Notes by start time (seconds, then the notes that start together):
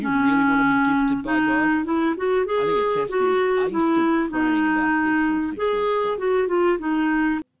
0.00 C#4
1.23 D#4
1.84 E4
2.16 F#4
2.45 G#4
3.08 F#4
3.70 E4
4.29 D#4
5.56 G#4
6.18 F#4
6.47 F4
6.78 D#4